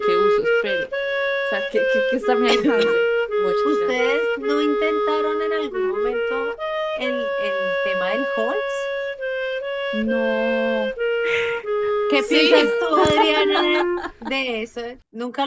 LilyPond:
\new Staff \with { instrumentName = "clarinet" } { \time 4/4 \tempo 4 = 137 gis'4 ais'8 c''8 cis''2 | c''4 gis'4 ais'4. gis'8~ | gis'4 ais'4 gis'2~ | gis'4 fis'8 gis'8 ais'4 dis''4 |
cis''1~ | cis''4 c''4 cis''4 c''4~ | c''4 ais'4. gis'4. | ais'4. gis'4 g'8 f'4 | }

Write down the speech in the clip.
¿Qué uso? Espere. O sea, ¿qué, qué, qué está a mi alcance? Muchas ganas. ¿Ustedes no intentaron en algún momento el, el tema del Halls? No. ¿Qué Sí. piensas tú, Adriana, de, de eso? ¿Nunca